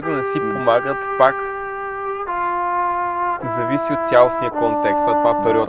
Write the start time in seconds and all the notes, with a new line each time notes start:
0.02 G4
2.26 F4
3.40 E4
4.53 D4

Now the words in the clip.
да не си и- помагат, пак зависи от цялостния контекст. А това Да, период